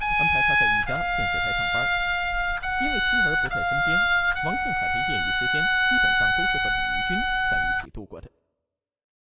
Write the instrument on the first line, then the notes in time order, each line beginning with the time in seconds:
oboe
0.00 G#5
0.86 F5
2.62 F#5
3.49 F5
4.34 F#5